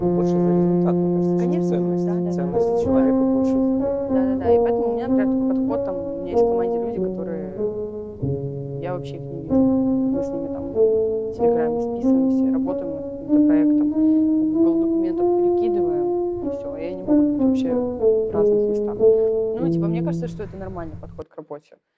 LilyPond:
\new Staff \with { instrumentName = "tuba" } { \time 4/4 \tempo 4 = 95 f1 | ais8 c'4. cis'8 c'8 ais4 | c'4 cis'4 ais4 fis4 | gis4 cis2 c'4 |
cis'4 a4 ais4 c'4 | cis'4 d'4 dis'4 e'4 | f'2 cis'4 d'8 c'8 | b8 a8 gis4 a4 e4 | }